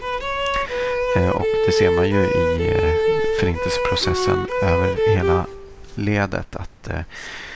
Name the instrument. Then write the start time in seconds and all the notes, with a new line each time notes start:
violin
0.00 B4
0.20 C#5
0.68 B4
1.40 A4
2.10 B4
2.58 A4
3.54 B4
4.02 F#4
4.48 B4
4.95 A4
5.20 G4